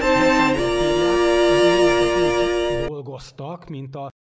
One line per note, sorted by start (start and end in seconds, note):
0.00 0.55 C4
0.00 0.56 D#4
0.00 0.57 C5
0.00 0.53 A5
0.53 2.88 A#3
0.53 2.88 F4
0.53 2.88 D5
0.53 2.87 A#5